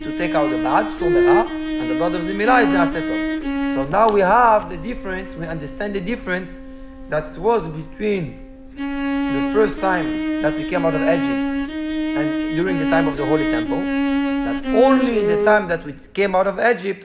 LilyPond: \new Staff \with { instrumentName = "viola" } { \time 4/4 \tempo 4 = 123 dis'2 f'4 dis'4~ | dis'4 cis'4 dis'4 cis'4 | c'1~ | c'1~ |
c'2 cis'2 | dis'2 cis'2 | dis'2 cis'4 dis'4 | cis'2 c'4 gis4 | }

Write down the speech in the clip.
to take out the bad, sur mera, and the blood of the milah is the asetov. So now we have the difference, we understand the difference that it was between the first time that we came out of Egypt and during the time of the Holy Temple, that only in the time that we came out of Egypt,